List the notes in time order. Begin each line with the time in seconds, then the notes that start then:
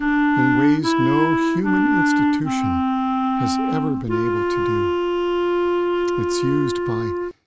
0.00 D4
0.81 E4
1.62 D4
2.42 C4
4.07 F4